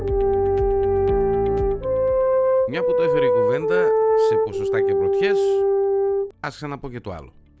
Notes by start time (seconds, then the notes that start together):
0.00 G4
1.81 C5
2.72 B4
3.59 A4
4.51 G4